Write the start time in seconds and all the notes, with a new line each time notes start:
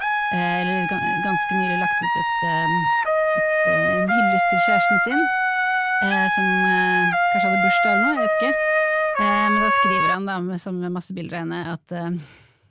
0.00 G#5
2.02 A#5
3.05 D#5
4.08 F5
5.10 F#5
6.10 G#5
7.12 F5
8.15 D#5
9.14 C#5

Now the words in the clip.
eh, eller ganske nylig lagt ut et, eh, et, eh, en hyllest til kjæresten sin, eh, som kanskje hadde bursdag eller noe, jeg vet ikke. Eh, men da skriver han da, med, med masse bilder av henne, at